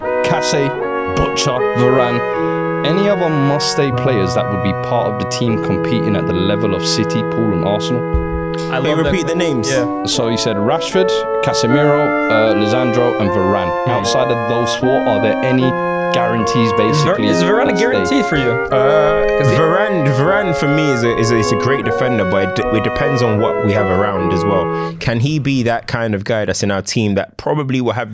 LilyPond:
<<
  \new Staff \with { instrumentName = "trumpet" } { \time 4/4 \tempo 4 = 77 b'4 cis''4 dis''4 cis''4~ | cis''4 dis''2 e''4~ | e''1~ | e''2. f''4 |
g''4 a''4 gis''4 g''4 | gis''4 cis''4 dis''8 fis''8 f''4 | dis''2 f''4 cis''4 | fis''4 dis''4 e''4 cis''4 | }
  \new Staff \with { instrumentName = "horn" } { \time 4/4 fis'2 b'2 | ais'4 b'2.~ | b'1~ | b'4 a'8 b'8 cis''4 d''4 |
c''2 d''4 dis''8 cis''8 | c''4 ais'4 gis'4. ais'8 | c''2 cis''4 gis'4 | cis''4 b'2. | }
  \new Staff \with { instrumentName = "trombone" } { \time 4/4 dis'4 cis'4 gis'2 | fis'2. gis'4~ | gis'1~ | gis'8 fis'8 e'4 a'2 |
g'4 f'2 dis'4 | f'2 dis'4 f'8 g'8 | gis'2. f'4 | fis'2 e'8 fis'8 gis'4 | }
  \new Staff \with { instrumentName = "tuba" } { \time 4/4 b4 ais4 gis8 fis8 e4 | fis4 b,2 e4~ | e1 | e'8 d'8 cis'4 a4 d'4 |
e'4 f'4 ais4 c'4 | f4 ais4 c'4 cis'4 | gis2 cis'4. b8 | ais8 fis8 b8 ais8 gis8 fis8 e4 | }
>>